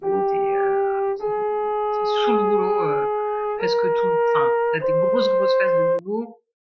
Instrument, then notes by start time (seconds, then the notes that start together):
horn
0.02 G4
1.19 G#4
3.59 A#4
4.81 C5